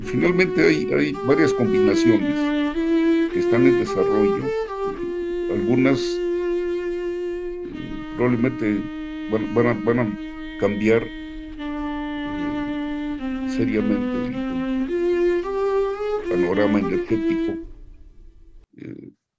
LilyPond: \new Staff \with { instrumentName = "viola" } { \time 4/4 \tempo 4 = 109 fis'2 g'4 fis'8 e'8 | d'4 e'4 f'4 g'4 | a'8 g'8 f'2.~ | f'2 dis'2~ |
dis'1~ | dis'4 d'2. | c'4 b4 c'4 f'4 | g'4 gis'8 f'8 d'8 g'16 f'16 e'4 | }